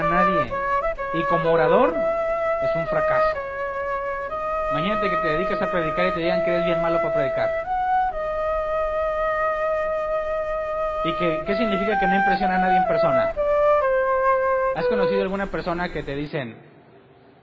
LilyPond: \new Staff \with { instrumentName = "flute" } { \time 4/4 \tempo 4 = 126 d''4 cis''8. e''16 cis''4 b'4 | e''2 dis''4 cis''4~ | cis''4 dis''2.~ | dis''4 e''2. |
fis''4 dis''2.~ | dis''1 | e''4 g''4 fis''4 e''4 | d''4 c''2 b'4 | }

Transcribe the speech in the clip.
a nadie y como orador es un fracaso. Imagínate que te dedicas a predicar y te digan que eres bien malo para predicar. ¿Y que, qué significa que no impresiona a nadie en persona? ¿Has conocido alguna persona que te dicen,